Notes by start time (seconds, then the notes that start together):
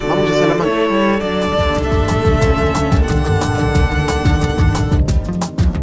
0.00 D3 F#4 A4 D5
0.58 A3 E4 C#5
0.89 G3
1.20 F#3 D4 D5
1.54 D3
1.82 A3 E5
2.42 C#4
3.02 D3 D4 F#5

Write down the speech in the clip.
Vamos a Salamanca.